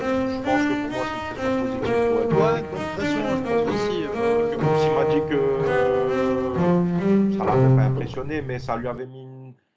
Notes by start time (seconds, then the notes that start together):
0.00 C4
0.44 D4
0.90 D#4
1.36 C4
1.85 A#3
2.31 D#3
2.76 D#4
3.00 D4
3.22 C4
3.44 A#3
3.69 G#3
4.14 A#3
4.61 D#3
5.66 B3
6.09 C4
6.56 F3
6.99 G3
7.51 C3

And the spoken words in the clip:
Je pense que pour moi, c'est une pression positive, tu vois. Elle peut Ouais, une bonne pression, je pense aussi. plus il m'a dit que ça l'avait pas impressionné, mais ça lui avait mis une,